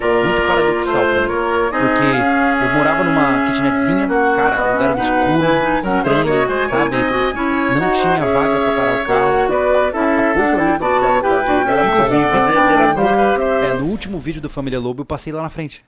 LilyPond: <<
  \new Staff \with { instrumentName = "flute" } { \time 4/4 \tempo 4 = 139 d''2 c''4 cis''4 | dis''4 f''4 e''2~ | e''4. fis''4 dis''8 e''8 fis''8~ | fis''8 gis''4 fis''8 e''8 dis''8 gis''4~ |
gis''2 fis''4 e''4~ | e''4 fis''4 d''4 e''4 | fis''8 g''8 a''4 g''2 | fis''4 g''4 f''4 e''4 | }
  \new Staff \with { instrumentName = "oboe" } { \time 4/4 ais'2 c''4 ais'4 | gis'1~ | gis'4. fis'2 b'8~ | b'4. ais'8 c''8 cis''8 c''8 cis''8 |
dis''4 cis''4. c''8 cis''4~ | cis''2 b'4 a'4~ | a'4 d''8 cis''8 b'4 e''4 | d''2 c''8 b'8 c''4 | }
  \new Staff \with { instrumentName = "clarinet" } { \time 4/4 f'1 | dis'4 cis'2.~ | cis'2~ cis'8 b8 cis'8 dis'8~ | dis'8 e'8 dis'8 cis'8 gis'8 fis'4 e'8 |
dis'8 fis'8 e'4 fis'4 gis'4~ | gis'4 fis'2 e'4 | d'8 e'8 fis'4 g'8 fis'8 a'4~ | a'4 d'4 g'2 | }
  \new Staff \with { instrumentName = "bassoon" } { \time 4/4 ais,4 ais4 a4 ais4 | c'4 cis'2 cis4~ | cis8 cis'4 ais4 b4 b,8~ | b,8 e4 fis8 gis8 ais8 gis8 ais8 |
c'4 cis'4 dis'4 cis'4~ | cis'4 ais4 b4 cis'4 | d'4 b4 e'8 d'8 cis'8 a8 | d'8 c'8 b8 a8 g4 c'4 | }
>>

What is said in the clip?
muito paradoxal pra mim. Porque eu morava numa kitnetzinha, cara, o lugar era escuro, estranho, Era sabe? Muito muquifo lá. Não tinha vaga pra parar o carro. O a, a- a posicionamento do, da- da- do lugar era Inclusive- bom, mas ele era muito... É, no último vídeo do Família Lobo eu passei lá na frente.